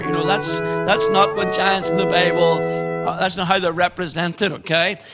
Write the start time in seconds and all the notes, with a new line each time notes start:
0.00 D3 F#4 A4 C#5
0.23 B4
0.43 E3 E4 G#4
0.90 A3 A4 C#5
1.34 F#3 F#4 D#5
1.79 E3 B3 G#4 E5